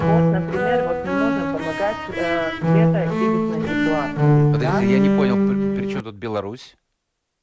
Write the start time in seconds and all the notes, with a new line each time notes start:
0.00 E3
0.54 B3
1.05 C#4
1.59 D#4
2.12 E4
2.61 E3
3.09 A3
3.66 D4
4.16 D3
4.69 G3